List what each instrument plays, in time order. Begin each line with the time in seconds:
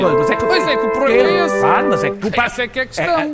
0.00 tuba A3, trombone E4, horn A4, trumpet C5
1.08 tuba G3, trombone G4, horn B4, trumpet D5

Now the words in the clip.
Pois, mas é que, Pois é que o problema é esse. Claro, mas é que tu Essa é que é a questão.